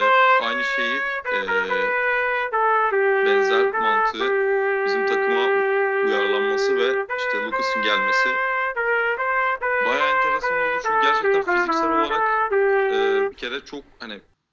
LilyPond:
\new Staff \with { instrumentName = "trumpet" } { \time 4/4 \tempo 4 = 144 c''4 cis''2 b'8 ais'8 | b'2 a'4 g'4~ | g'4 a'4 g'2~ | g'1~ |
g'4 b'4 c''2~ | c''4 ais'4 c''4 b'4 | c''4 b'4 a'4 g'8 f'8 | e'4 a'4 g'2 | }